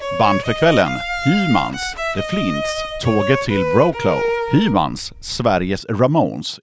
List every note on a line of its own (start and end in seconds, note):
0.00 0.43 C#5
0.43 0.85 D#5
0.85 1.72 F5
1.73 1.95 F#5
1.97 2.15 E5
2.15 3.02 D#5
3.04 3.47 C#5
3.48 3.92 B4
3.93 4.80 A#4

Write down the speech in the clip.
Band för kvällen Hymans, The Flints, Tåget till Broclow. Hymans, Sveriges Ramones.